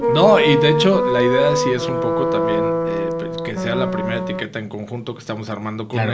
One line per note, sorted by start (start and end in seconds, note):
0.00 0.88 A#3
0.89 1.75 B3
1.75 3.51 E3
3.55 4.42 F#3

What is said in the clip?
No, y de hecho la idea sí es un poco también eh, pues, que sea la primera etiqueta en conjunto que estamos armando con Claro.